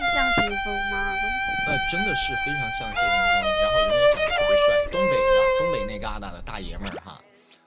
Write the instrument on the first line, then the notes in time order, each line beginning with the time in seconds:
violin
0.00 F5
0.49 G5
2.95 F5
3.42 D#5
3.90 D5
4.16 D#5
4.29 F5
4.37 D5
4.92 C5